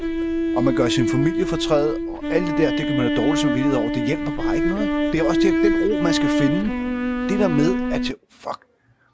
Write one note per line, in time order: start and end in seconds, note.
0.00 2.21 E4
2.21 4.39 D4
4.39 4.76 E4
4.77 5.14 D4
5.17 5.90 E4
5.90 6.64 D4
6.66 8.11 B3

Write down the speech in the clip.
Og man gør sin familie fortræd, og alt det der, det kan man have dårligt samvittighed over. Det hjælper bare ikke noget. Det er også det, den ro, man skal finde. Det der med, at fuck,